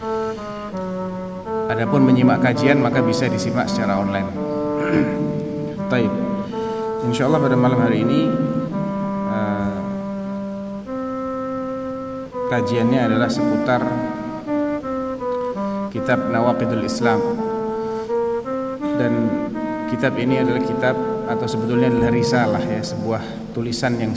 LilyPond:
\new Staff \with { instrumentName = "bassoon" } { \time 4/4 \tempo 4 = 83 a8 gis8 fis4 a8 g8 fis8 d8 | e8 fis8 g4 d2 | g4 a4 b4 c'4 | g2. c'4~ |
c'4 b4 c'8 d'8 dis'4 | d'8 c'8 b8 g8 c'4. ais8 | a4 ais8 c'8 d'4 dis'4 | a2 ais4 f4 | }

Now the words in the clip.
Adapun menyimak kajian maka bisa disimak secara online. Taib. Insyaallah pada malam hari ini uh, kajiannya adalah seputar kitab Nawaqidul Islam. Dan kitab ini adalah kitab atau sebetulnya adalah risalah ya, sebuah tulisan yang